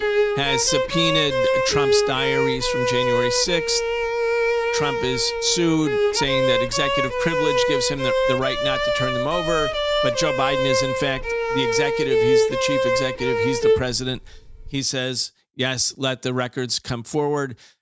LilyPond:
\new Staff \with { instrumentName = "violin" } { \time 4/4 \tempo 4 = 139 gis'4 ais'8 c''8 cis''4 c''4 | gis'4 ais'4 b'2 | ais'1~ | ais'4. gis'8. ais'16 c''4 cis''8~ |
cis''8 b'2 c''4 d''8~ | d''4. dis''4 d''4 c''8~ | c''2 ais'2 | a'4 c''4. ais'4 a'8 | }